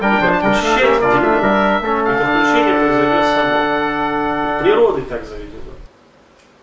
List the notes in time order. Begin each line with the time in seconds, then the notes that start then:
0.00 G3 D4 A#4 G5
0.20 F3 C5
0.32 A5
0.41 G3 A#4 G5
0.60 A3 A4 F5
0.80 A#3 C#4 G4 E5
1.00 D4 F4 D5
1.20 A3 E5
1.41 G3 A#4
1.80 A3 C#4 A4
2.05 F5
2.21 D3 D4
2.61 F#5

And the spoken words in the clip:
Ребят, вычищайте дерьмо, и подключение произойдет само. То есть природой так заведено.